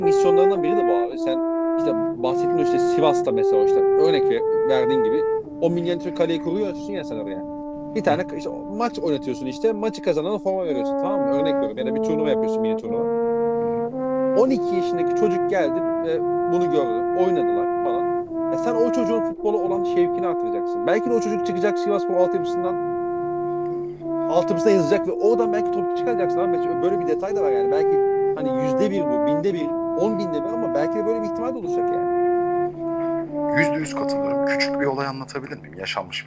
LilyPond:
\new Staff \with { instrumentName = "horn" } { \time 4/4 \tempo 4 = 55 g'8 f'8 e'4 f'4 g'4 | a'4 d'2.~ | d'4.~ d'16 cis'4 a4 ais16~ | ais8. c'8 f'4 e'8 f'4~ f'16~ |
f'8. e'4 f'2~ f'16~ | f'2 e'4 f'4~ | f'4 g'4 c'8 d'8 e'4~ | e'4 f'4 e'8 d'8 cis'4 | }